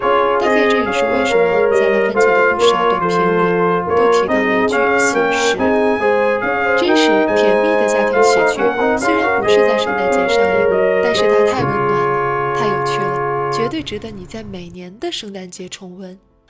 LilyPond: <<
  \new Staff \with { instrumentName = "trumpet" } { \time 4/4 \tempo 4 = 140 cis''4 dis''4 f''2 | dis''4 f''4 cis''4 c''4~ | c''4 cis''4 dis''4 f''4 | g''4 gis''2 f''4 |
g''4 gis''2 f''4 | fis''4 f''4 dis''4 f''4~ | f''4 dis''2 cis''4~ | cis''1 | }
  \new Staff \with { instrumentName = "horn" } { \time 4/4 gis'2 cis''2~ | cis''4 c''4 ais'4 a'4~ | a'4 ais'4 gis'2 | ais'4 gis'4 c''4 cis''8 c''8 |
ais'4 c''2. | ais'4 gis'8 ais'8 c''4 cis''4~ | cis''2 c''4 gis'4~ | gis'1 | }
  \new Staff \with { instrumentName = "trombone" } { \time 4/4 f'4 gis'2 ais'4~ | ais'4 f'2.~ | f'2 dis'4 cis'4~ | cis'4 dis'4 gis'2 |
dis'2. f'8 dis'8 | cis'8 dis'8 f'8 fis'8 gis'2 | ais'2 gis'4 f'4~ | f'1 | }
  \new Staff \with { instrumentName = "tuba" } { \time 4/4 cis'4 c'4 cis'8 c'8 ais8 gis8 | g4 a4 ais4 f4~ | f4 ais4 c'4 cis'4 | ais4 c'4 gis4 cis'4 |
dis'4 gis2 a4 | ais8 c'8 cis'4 gis4 cis'8 c'8 | ais8 gis8 fis4 gis4 cis4~ | cis1 | }
>>